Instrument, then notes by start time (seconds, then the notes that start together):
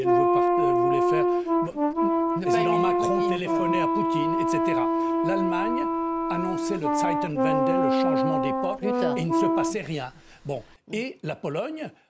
saxophone
0.00 F4
1.43 E4
1.73 D4
1.92 E4
2.40 F4
3.41 E4
6.79 D4
7.31 C4
8.78 B3
9.25 E4